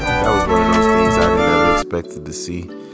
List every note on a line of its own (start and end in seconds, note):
0.00 0.45 B3
0.00 0.47 D4
0.00 0.25 B4
0.00 0.23 G5
0.25 0.47 D5
0.25 0.48 F#5
0.45 1.37 A3
0.45 1.82 A4
0.45 1.37 C#5
0.45 1.37 E5
1.37 1.82 D4
1.37 1.82 D5
1.37 1.82 F5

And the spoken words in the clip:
that was one of those things I never expected to see